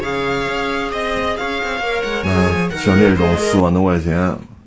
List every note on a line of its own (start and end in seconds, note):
0.00 0.47 C#3
0.00 1.81 G#4
0.00 0.90 C#5
0.00 0.92 F5
0.49 0.92 C#4
0.91 1.37 C4
0.91 1.35 D#5
0.91 1.36 D#5
1.36 1.62 C#4
1.36 2.71 C#5
1.36 2.02 F5
1.63 1.79 C4
1.79 2.02 A#3
1.79 2.26 A#4
2.02 2.25 G#3
2.02 2.23 F#5
2.23 2.47 F#3
2.23 2.68 G#5
2.29 2.72 G#4
2.48 2.70 F3
2.70 3.14 D#3
2.70 3.16 A#4
2.70 3.14 F#5
3.14 3.59 G#3
3.14 3.60 G#4
3.14 3.38 C5
3.14 3.60 D#5
3.39 3.60 A#4